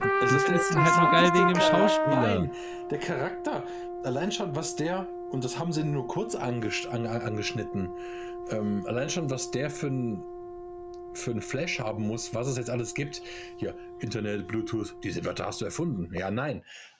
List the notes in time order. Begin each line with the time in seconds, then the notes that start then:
0.00 G4
0.76 F4
1.53 D#4
2.29 F4